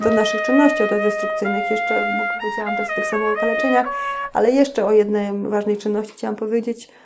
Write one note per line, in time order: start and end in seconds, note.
0.00 1.43 D#5
1.43 2.39 F5
2.39 2.63 A#5
2.66 2.88 F5
2.88 3.12 D#5
3.12 3.35 C#5
3.35 3.83 D#5
3.84 4.32 C#5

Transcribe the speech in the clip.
do naszych czynności autodestrukcyjnych, jeszcze, bo powiedziałam też o tych samookaleczeniach, ale jeszcze o jednej ważnej czynności chciałam powiedzieć,